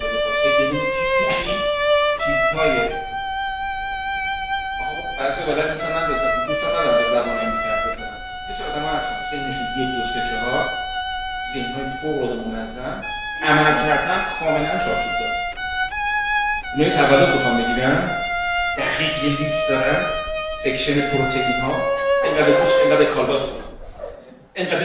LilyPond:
\new Staff \with { instrumentName = "violin" } { \time 4/4 \tempo 4 = 83 d''4 c''4 d''4 e''8 f''8 | g''1 | e''4 d''4 e''4 fis''4~ | fis''1~ |
fis''2 gis''2 | f''4. fis''8 gis''4 fis''4~ | fis''4 f''4 dis''2~ | dis''4 f''4 cis''4 c''4 | }